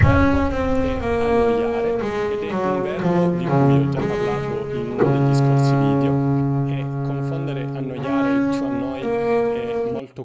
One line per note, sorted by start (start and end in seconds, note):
0.02 0.50 C#4
0.50 1.00 C4
1.00 2.00 A#3
2.01 2.50 G#3
2.50 3.00 F#3
3.02 3.48 F3
3.48 3.98 C#3
4.00 5.00 G#3
5.02 8.01 C#3
8.01 9.00 C#4
9.00 10.00 A#3